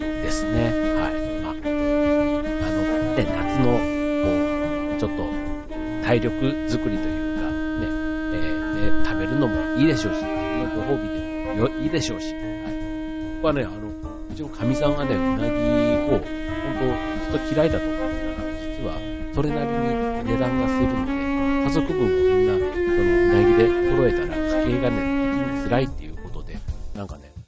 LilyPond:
\new Staff \with { instrumentName = "viola" } { \time 4/4 \tempo 4 = 74 dis'2 d'4 dis'4 | d'2. dis'4~ | dis'1~ | dis'1~ |
dis'2 d'8 c'8 d'4 | dis'1 | ais4 c'4 cis'4 fis'4 | f'2 dis'8 cis'4. | }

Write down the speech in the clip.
ですね。はい。まあ、あの、ね、夏の、こう、ちょっと、体力作りというか、ね、えー、で、食べるのもいいでしょうし、自分のご褒美でもよいいでしょうし、はい。ここはね、あの、ちの神さんがね、うなぎを、本当ずっと嫌いだと思ってたら、実はそれなりに値段がするので、家族分をみんな、そのうなぎで揃えたら家計がね、的に辛いっていうことで、なんかね、